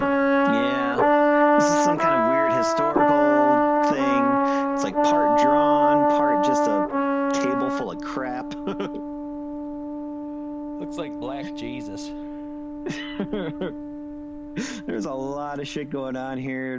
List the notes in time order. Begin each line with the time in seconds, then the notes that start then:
0.00 C#4
1.00 D4
1.97 E4
2.97 D4
3.96 C#4
4.92 D4
6.89 C#4
7.86 D4